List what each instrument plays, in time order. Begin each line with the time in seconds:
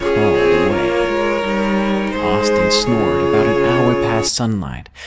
0.00 cello C#4, viola F4, violin G#4 C#5
0.36 cello C4
0.71 cello A#3, violin A#4
1.07 cello G#3
1.41 cello G3, viola D#4
2.11 cello G#3, violin G#4 C5
2.85 cello C#3, viola F4, violin C#5